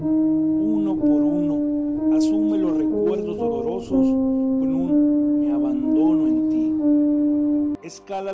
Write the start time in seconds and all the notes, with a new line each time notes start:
0.00 D#4
0.99 D4
1.97 D#4
2.90 G#3
3.38 A#3
3.90 C4
4.86 D4
5.82 D#4
6.79 D4